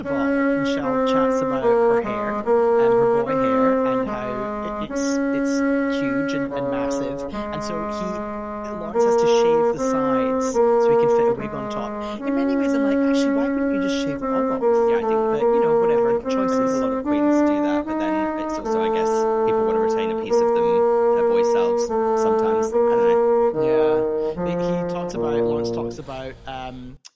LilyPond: \new Staff \with { instrumentName = "bassoon" } { \time 4/4 \tempo 4 = 74 cis'4 c'4 ais8 gis8 ais4 | c'4 gis4 cis'2 | cis4 gis2 ais4 | c'4 ais4 gis4 cis'4~ |
cis'4. c'8 ais8 a8 ais4 | c'4 d'4 dis'4 a4~ | a4 ais2 a4 | ais4 dis4 f4 ais,4 | }